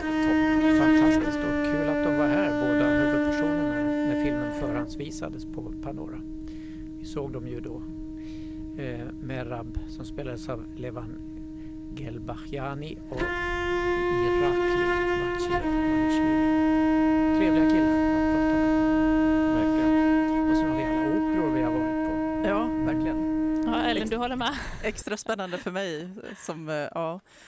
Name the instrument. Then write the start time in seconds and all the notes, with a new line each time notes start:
cello
0.00 D#4
1.23 D4
4.81 D#4
13.21 F4
15.61 D#4